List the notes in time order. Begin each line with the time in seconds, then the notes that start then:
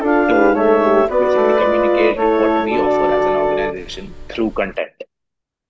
0.00 D4 F4 A4 F5
0.28 G4 B4
0.54 A3 A4 C#5 E5
0.82 G4
1.08 B3 F#4 B4 D5
1.34 A3
1.61 G#3 F4
2.14 A3 E4 A4 C#5
2.66 D3 F#4 D5